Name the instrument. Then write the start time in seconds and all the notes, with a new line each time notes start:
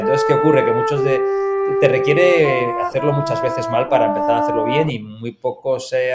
trombone
0.00 A4
0.95 G4
2.42 F4
2.92 E4
3.89 D4